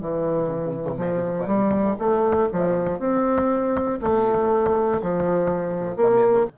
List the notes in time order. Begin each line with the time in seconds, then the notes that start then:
0.00 E3
0.97 F3
1.46 G3
1.98 A3
2.52 F3
2.99 C4
4.00 A3
5.01 F3
5.96 A#3